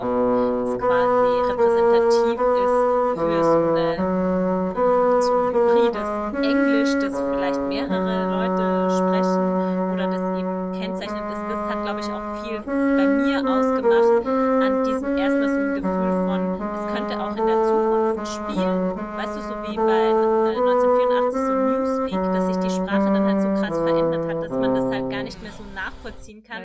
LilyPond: \new Staff \with { instrumentName = "bassoon" } { \time 4/4 \tempo 4 = 76 b,4 b4 ais4 b4 | e4 fis4 b4 ais8 gis8 | cis'4 cis4 fis2~ | fis2 gis2 |
cis'4 c'8 ais8 c'4 cis'4 | fis4 gis4 a4 gis8 fis8 | gis4 a4 b4 c'4 | fis4 g4 e4 c4 | }